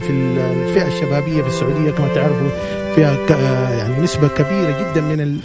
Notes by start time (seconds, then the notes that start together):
0.00 F3 F4 A4 C5
1.29 E3 G4 C5
1.90 F3 A4 D5
2.56 G3 G4 B4
3.85 C4 C5 E5